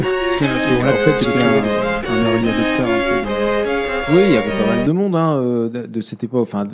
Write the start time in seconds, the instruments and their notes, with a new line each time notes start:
0.00 viola F#4, cello F#4, violin C#5 A#5
0.20 viola F4
0.38 cello C4, viola D#4, violin D#5 G#5
0.81 cello G#3, viola G#4, violin C5 F#5
1.21 cello C#4, violin C#5 F5
1.61 cello G#3, violin C5 D#5
1.82 violin F5
2.03 cello A#3, viola F#4, violin C#5 F#5
2.21 viola F4, violin A#5
2.42 cello C4, viola D#4, violin D#5 G#5
2.82 cello C#4, viola F4, violin C#5 F5
3.03 viola F#4
3.24 cello G#3, viola G#4, violin C5 D#5
3.64 cello C#4, violin C#5 F5
3.87 cello C4
4.03 cello A#3, viola A#4
4.24 cello G#3
4.47 cello G3, violin D#5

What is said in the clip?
Mais à ce Et moment-là, en fait, j'écrivais un, déjà, ouais. un early adopter un peu de. Oui, il y avait pas mal de monde hein, euh, de, de cette époque, enfin